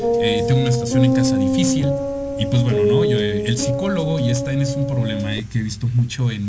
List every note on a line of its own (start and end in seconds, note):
0.00 0.90 A#3
0.90 1.80 C4
1.80 2.69 C#4
2.69 3.58 G#3
3.58 5.37 C#4